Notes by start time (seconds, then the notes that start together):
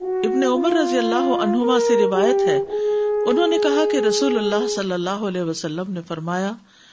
0.00 F#4
0.53 F4
1.61 A#4
2.13 G4
2.68 G#4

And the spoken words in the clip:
ابن عمر رضی اللہ عنہما سے روایت ہے، انہوں نے کہا کہ رسول اللہ صلی اللہ علیہ وسلم نے فرمایا،